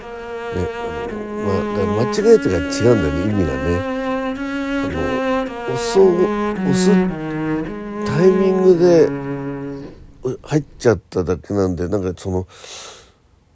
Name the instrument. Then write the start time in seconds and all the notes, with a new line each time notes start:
cello
0.00 A#3
1.09 G#3
2.20 C#4
3.30 C4
4.36 C#4
4.93 C4
5.46 A#3
6.01 G#3
6.57 F#3
7.09 D#3
7.68 G#3
8.73 C#3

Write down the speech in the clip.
ね、あの、まあ、間違えてが違うんだよね、意味がね。あの、押そう、押すタイミングで入っちゃっただけなんで、なんかその、